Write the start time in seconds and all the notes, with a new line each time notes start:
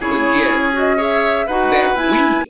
0.00 C#3 E4 G#4 C#5
0.48 C#4
0.73 F#4 D#5
0.96 G#4 C#5 E5
1.46 D#4 F#4 B4 F#5
1.94 E4 G#5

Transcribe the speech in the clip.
forget that we